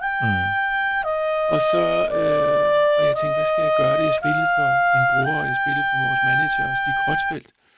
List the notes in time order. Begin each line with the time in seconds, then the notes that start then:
0.00 G5
1.03 D#5
2.09 D5
3.14 D#5
4.21 F5
5.24 G5